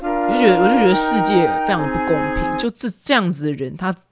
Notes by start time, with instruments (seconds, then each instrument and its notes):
0.00 bassoon D4, clarinet F4, oboe A#4, flute F5
0.87 bassoon D#4, clarinet D#4, flute G5
1.76 bassoon C4, oboe G#4, flute G#5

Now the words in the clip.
我就觉得，我就觉得世界非常的不公平。就这这样子的人，他。